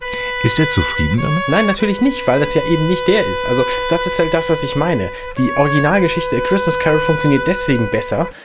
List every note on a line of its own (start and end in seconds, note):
0.01 1.17 B4
1.17 1.76 C#5
1.78 5.34 B4
5.35 5.93 C#5
5.93 8.31 B4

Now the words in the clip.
Ist er zufrieden damit? Nein, natürlich nicht, weil das ja eben nicht der ist. Also, das ist halt das, was ich meine. Die Originalgeschichte der Christmas Carol funktioniert deswegen besser,